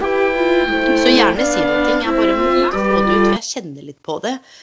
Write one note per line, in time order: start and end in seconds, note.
0.00 0.68 E4
0.00 0.34 G4
0.00 0.69 B4
0.00 1.37 G5
0.35 0.69 F4
0.69 1.36 A3
0.69 1.36 E4
0.69 1.36 C5
1.36 2.01 B3
1.36 2.04 D4
1.36 2.03 D5
1.36 2.04 F5
2.01 2.68 C4
2.01 2.37 E4
2.01 2.73 C5
2.01 2.71 E5
2.37 2.71 F4
2.71 3.37 G3
2.71 3.04 G4
2.71 3.06 B4
2.71 3.37 D5
3.04 3.37 F4
3.04 3.37 A4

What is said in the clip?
da. Mm. Så gjerne si noen ting. Jeg bare måtte ja. få det ut, for jeg kjenner litt på det.